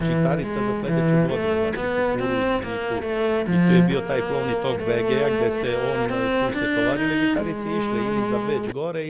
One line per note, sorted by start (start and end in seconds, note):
0.00 0.42 E3
0.42 0.86 G#3
0.87 1.29 E3
1.29 1.73 A3
1.75 2.19 B3
2.19 2.62 C4
2.62 3.02 A#3
3.02 3.45 A3
3.47 3.90 F3
3.92 4.79 A#3
4.79 5.66 A3
5.66 6.09 A#3
6.09 6.52 C4
6.53 6.96 D4
6.96 7.37 D#4
7.37 8.68 G#3